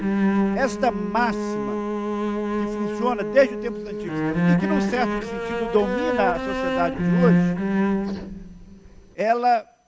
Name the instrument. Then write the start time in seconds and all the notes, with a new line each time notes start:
cello
0.00 G3
0.57 G#3
4.07 D#3
4.34 F3
4.59 G3
4.94 G#3
5.22 A#3
5.79 B3
6.35 C4
6.98 F3
7.56 G3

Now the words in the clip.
Esta máxima, que funciona desde os tempos antigos e que, num certo sentido, domina a sociedade de hoje, ela